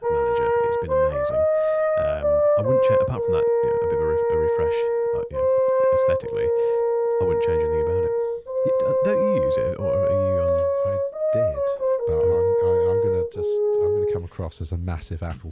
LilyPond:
\new Staff \with { instrumentName = "horn" } { \time 4/4 \tempo 4 = 135 ais'2 c''8 d''8 dis''4~ | dis''4 d''4 c''4 ais'4~ | ais'1 | c''2 ais'2~ |
ais'2. c''4~ | c''2 cis''2~ | cis''4 dis''4 cis''8 c''8 ais'4~ | ais'2 gis'2 | }